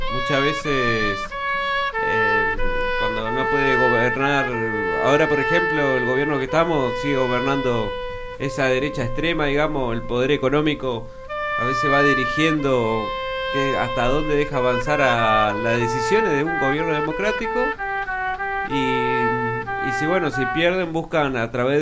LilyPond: \new Staff \with { instrumentName = "oboe" } { \time 4/4 \tempo 4 = 93 cis''4 d''4 cis''4 a'4 | b'4 a'4. gis'8 a'4~ | a'2 b'2~ | b'4 c''2.~ |
c''4. d''2 c''8~ | c''2~ c''8 b'8 c''8 d''8 | b'8 a'4 g'8 a'8 b'8 a'8 g'8 | fis'8 g'8 a'4. g'4 fis'8 | }